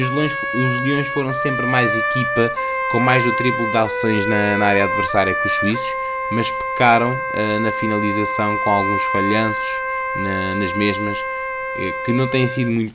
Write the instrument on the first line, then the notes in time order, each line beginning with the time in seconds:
trumpet
0.00 C#5
1.28 D5
2.56 C5
3.84 B4
4.78 C5
5.07 D5
5.73 C5